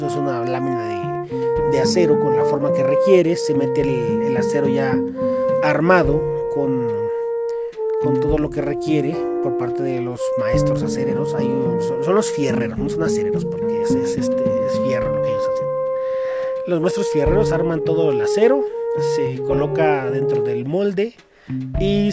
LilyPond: \new Staff \with { instrumentName = "horn" } { \time 4/4 \tempo 4 = 93 f'2 ais'4 a'4 | c''4 ais'2. | c''4 ais'2. | a'4 f'2~ f'8. c''16~ |
c''8. ais'2. gis'16~ | gis'8. ais'4~ ais'16 c''2~ | c''2 ais'4. gis'8~ | gis'4 ais'4 gis'8 g'8 gis'4 | }